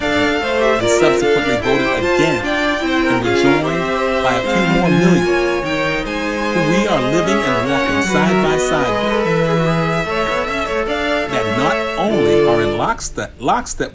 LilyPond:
<<
  \new Staff \with { instrumentName = "violin" } { \time 4/4 \tempo 4 = 149 f''4. e''8 d''8 e''8 f''4 | g''4 a''4 g''2 | f''4 e''2 f''4 | gis''2 g''4 gis''4~ |
gis''4 dis''4 e''4 fis''4~ | fis''8 e''8 dis''2 e''4~ | e''2. f''4 | e''2 d''2 | }
  \new Staff \with { instrumentName = "violin" } { \time 4/4 d''4 c''4 ais'4 a'8 d''8 | c''2 d''4 c''8 ais'8 | gis'8 ais'8 c''2.~ | c''4 cis''2 c''4~ |
c''2 cis''2 | b'8 ais'8 b'2.~ | b'4 cis''4 e''8 cis''8 d''4 | cis''2 a'2 | }
  \new Staff \with { instrumentName = "viola" } { \time 4/4 a'4. g'8 f'4. ais'8 | a'8 g'8 f'4 d'4 e'4 | f'4 g'2 c'4 | f'2 dis'2~ |
dis'4 gis'2 cis'4 | fis'2 gis'8 a'4 gis'16 fis'16 | gis'4 a'2.~ | a'2 f'2 | }
  \new Staff \with { instrumentName = "cello" } { \time 4/4 d'4 a4 ais8 c'8 d'4 | e'4 f'2 c'4 | cis'4 c'2 gis8 g8 | f4 ais4 dis4 gis4~ |
gis2 cis'8 b8 ais8 gis8 | fis4 b4 gis4 e4~ | e4 a8 b8 cis'8 a8 d'4 | a2 d2 | }
>>